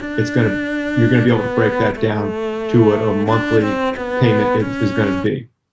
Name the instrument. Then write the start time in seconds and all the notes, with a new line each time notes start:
cello
0.00 D4
1.29 B3
1.95 A3
3.29 D4
3.61 C4
3.96 B3
4.60 C#4